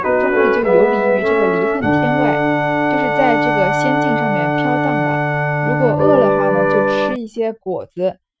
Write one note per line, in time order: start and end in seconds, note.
0.00 0.33 B3
0.00 0.32 D#4
0.00 0.59 F#4
0.00 0.63 B4
0.32 0.62 A3
0.32 0.62 C#4
0.62 1.20 G#3
0.62 1.21 B3
0.62 1.20 B4
0.62 1.81 E5
1.20 1.80 A3
1.20 1.81 C#4
1.20 5.94 A4
1.81 5.98 D3
1.81 7.15 D4
1.81 5.97 F#5
5.94 7.16 G3
5.94 7.13 B4
5.94 7.16 D5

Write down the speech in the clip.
终日就游离于这个离恨天外，就是在这个仙境上面飘荡吧。如果饿了话呢，就吃一些果子，